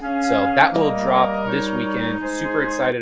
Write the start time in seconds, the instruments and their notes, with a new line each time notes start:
0.00 clarinet C#4, bassoon C#4, oboe G#4, flute F5
0.70 bassoon G3, clarinet A#3, oboe A#4, flute D#5
1.46 clarinet D#4, flute C#5
2.19 bassoon G#3, oboe G#4, flute C5